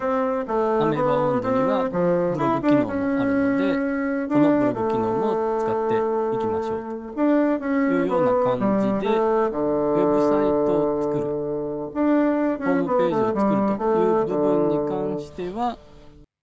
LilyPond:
\new Staff \with { instrumentName = "bassoon" } { \time 4/4 \tempo 4 = 126 c'4 a4 b4 c'4 | f4 e'8 d'8 cis'2~ | cis'4 d'4 a2~ | a2. d'4 |
cis'4 b4 g4 a4 | d1~ | d4 d'4. cis'8 b8 a8 | g4 a4 d2 | }